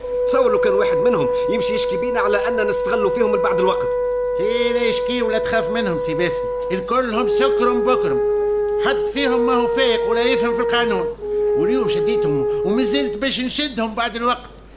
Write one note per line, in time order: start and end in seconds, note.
0.00 7.10 B4
7.10 9.13 G#4
9.14 11.18 A#4
11.18 13.22 G#4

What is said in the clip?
تصور لو كان واحد منهم يمشي يشكي بينا على أن نستغلوا فيهم بعد الوقت. هي لا يشكي ولا تخاف منهم سي باسم. الكلهم سكرم بكرم. حد فيهم ما هو فايق ولا يفهم في القانون. واليوم شديتهم ومازلت باش نشدهم بعد الوقت.